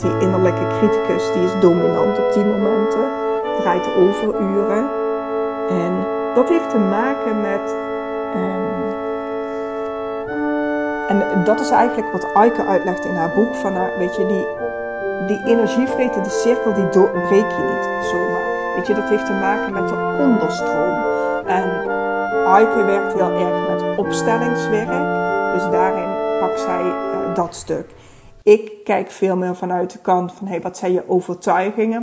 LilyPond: <<
  \new Staff \with { instrumentName = "clarinet" } { \time 4/4 \tempo 4 = 70 e''1 | d''4 e''2.~ | e''1 | fis''2 a''2~ |
a''4 g''2. | a''2 g''4 f''4~ | f''4 g''8 f''4. d''4 | g''4 f''4 e''2 | }
  \new Staff \with { instrumentName = "horn" } { \time 4/4 a'2 b'4 a'4~ | a'8 gis'8 a'2.~ | a'1~ | a'2. d''4~ |
d''2 c''2~ | c''2~ c''8 ais'8 a'4 | d''8 c''8 ais'4 a'2 | ais'4 a'2~ a'8 g'8 | }
  \new Staff \with { instrumentName = "trombone" } { \time 4/4 cis'2 b4 cis'4 | d'4 cis'2.~ | cis'1 | d'2. f'4~ |
f'2 e'8 d'8 e'4 | f'2 e'4 f'8 e'8 | d'4 e'8 d'8 cis'4 d'4 | cis'4 d'2 cis'4 | }
  \new Staff \with { instrumentName = "tuba" } { \time 4/4 a,4 a4 gis4 a4 | b4 a2.~ | a1 | d'2.~ d'8 c'8 |
ais8 a8 ais8 g8 c'8 ais8 a8 g8 | f8 g8 a8 ais8 c'4 f4 | ais8 a8 g4 a8 g8 f4 | e4 f8 g8 a2 | }
>>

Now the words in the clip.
Die innerlijke criticus die is dominant op die momenten. Draait overuren. En dat heeft te maken met um, en dat is eigenlijk wat Aike uitlegt in haar boek. Van, nou, weet je, die, die energievretende cirkel, die breek je niet zomaar. Weet je, dat heeft te maken met de onderstroom. En Aike werkt heel erg met opstellingswerk. Dus daarin pakt zij uh, dat stuk. Ik kijk veel meer vanuit de kant van hey, wat zijn je overtuigingen?